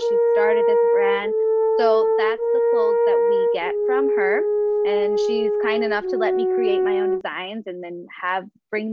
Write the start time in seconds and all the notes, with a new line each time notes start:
0.00 A#4
1.22 A4
2.38 A#4
3.61 G#4
6.01 F#4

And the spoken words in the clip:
She started this brand. So that's the clothes that we get from her. And she's kind enough to let me create my own designs and then have bring